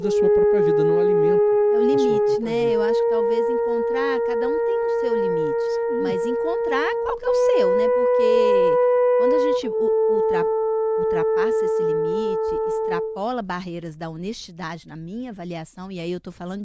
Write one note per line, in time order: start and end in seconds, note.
0.00 2.40 G#4
2.42 7.22 A#4
7.22 9.62 B4
9.63 13.22 A4